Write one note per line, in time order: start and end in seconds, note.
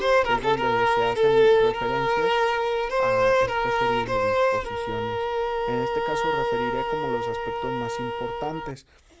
0.00 0.24 C5
0.24 0.38 A#4
0.43 0.57 A4
0.57 1.15 A#4
1.15 1.73 A4
1.73 2.89 A#4
2.89 3.47 C5
3.47 4.06 A#4
4.07 4.64 C5
4.64 8.71 A#4